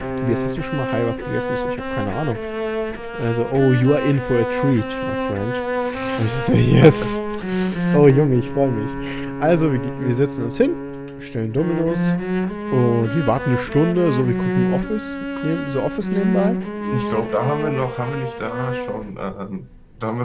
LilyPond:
\new Staff \with { instrumentName = "cello" } { \time 4/4 \tempo 4 = 101 c4 c'4 b4 c'8 ais8 | a4 ais4 d'8 c'8 b4 | c'4 b4 c'8 ais8 gis4~ | gis8 fis8 f8 dis8 cis2~ |
cis2.~ cis8 dis8 | f8 fis8 gis4 cis'8 b8 a8 gis8 | fis4 cis'2 fis4 | gis4 a4 ais4 b4 | }